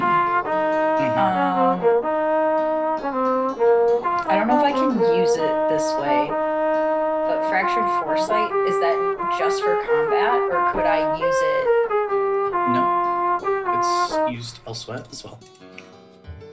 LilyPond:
\new Staff \with { instrumentName = "trombone" } { \time 4/4 \tempo 4 = 134 f'4 dis'2 cis'8 c'8 | ais8 dis'2~ dis'16 cis'16 c'4 | ais4 f'8 dis'8 d'8 c'8 ais4 | dis'4. d'8 dis'2~ |
dis'4 f'4 dis'8 f'8 g'4~ | g'8 f'8 g'8 gis'8 ais'8 gis'8 g'8 f'8 | dis'4 c''4 ais'8 gis'8 g'4 | f'2 g'8 f'4 dis'8 | }